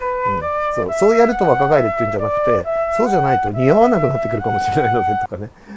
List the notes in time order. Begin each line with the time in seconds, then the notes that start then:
0.00 B4
0.41 D5
0.87 E5
1.31 F#5
1.74 E5
2.18 D5
2.64 E5
3.05 F#5
3.53 E5
4.38 F#5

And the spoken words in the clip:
うん、そうそうやると若返るっていうんじゃなくてそうじゃないと似合わなくなってくるかもしれないのでとかね。